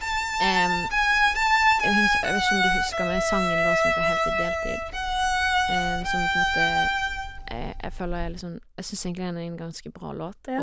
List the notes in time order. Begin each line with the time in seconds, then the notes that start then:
0.00 A5
0.90 G#5
1.35 A5
1.79 G#5
2.23 F#5
2.91 E5
4.92 F#5
6.03 G5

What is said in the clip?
um, jeg, jeg vet ikke om du husker, men jeg sang en låt som heter Helt i deltid. um, som på en måte jeg, jeg føler jeg liksom Jeg syns egentlig den er en ganske bra låt, Ja.